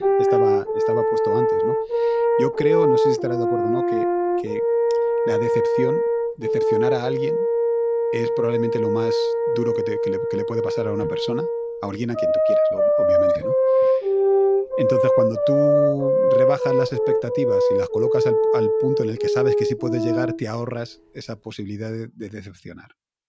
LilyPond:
\new Staff \with { instrumentName = "horn" } { \time 4/4 \tempo 4 = 94 g'4 a'2 ais'4 | a'4 f'2 ais'4~ | ais'2 a'4 ais'4~ | ais'1~ |
ais'2. dis''4 | d''4 c''4 g'4 c''4 | d''4 c''4 b'8 a'8 b'4 | a'2 gis'4 e'4 | }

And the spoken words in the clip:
estaba, estaba puesto antes, ¿no? Yo creo, no sé si estarás de acuerdo o no, que, que la decepción, decepcionar a alguien es probablemente lo más duro que, que, le, que, le, puede pasar a una mm. persona a alguien a quien tú quieres, obviamente, ¿no? Entonces, cuando tú rebajas las expectativas y las colocas al, punto en el que sabes que sí puedes llegar, te ahorras esa posibilidad de, decepcionar.